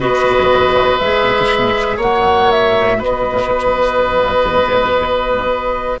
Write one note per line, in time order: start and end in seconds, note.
0.00 0.99 B3
0.00 1.00 F#4
0.00 1.96 B4
0.00 0.98 D#5
0.98 1.97 G#3
0.98 2.02 G#4
0.98 1.98 E5
1.96 2.97 A#3
1.96 5.98 F#4
1.96 2.96 C#5
1.96 2.51 F#5
2.51 3.01 E5
2.98 5.98 B3
2.98 5.98 B4
2.98 5.98 D#5